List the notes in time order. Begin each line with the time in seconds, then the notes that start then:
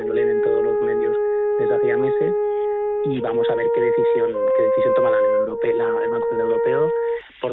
0.00 G#4
3.18 A#4
4.33 C5
5.49 A#4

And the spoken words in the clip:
y lo leen en todos los medios desde hace ya meses y vamos a ver qué decisión qué decisión toma la Unión Europea, el Banco Central Europeo, por